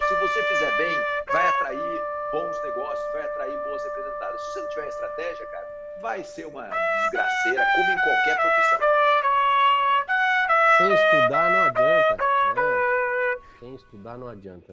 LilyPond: \new Staff \with { instrumentName = "trumpet" } { \time 4/4 \tempo 4 = 143 d''2. cis''4 | d''1~ | d''1~ | d''1 |
e''4 fis''4 g''4 fis''4 | e''4 d''4 cis''2 | fis''4 e''4 dis''4 e''4 | dis''4 cis''4 b'2 | }